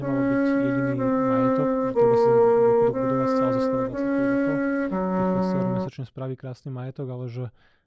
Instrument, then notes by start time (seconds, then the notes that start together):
bassoon
0.00 C#4
0.97 C4
1.94 A#3
2.92 C4
3.91 C#4
4.90 F#3